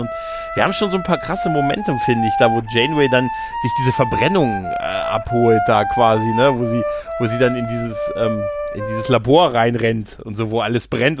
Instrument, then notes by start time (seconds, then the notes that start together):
flute
0.00 E5
1.32 F5
1.77 G#5
2.17 G5
2.66 A5
3.50 A#5
3.93 A5
4.40 G5
4.62 F5
4.80 E5
5.27 F5
5.70 G5
6.13 A5
6.59 D5
7.05 E5
7.89 D5
8.77 C5